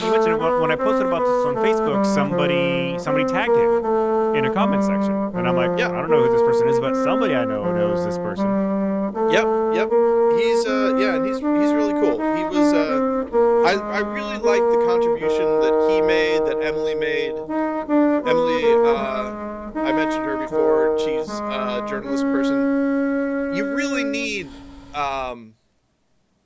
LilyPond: \new Staff \with { instrumentName = "bassoon" } { \time 4/4 \tempo 4 = 79 a8 b8 c'8 b8 a8 g8 f4 | c'8 ais8 a4 g4 f4 | ais4 c'4 f4 g4 | a4 ais4 c'4 d'4 |
dis'8 d'8 c'8 ais8 gis4 ais4 | dis2. dis'8 d'8 | b8 ais8 gis4 dis'4 dis4 | gis4 cis'2. | }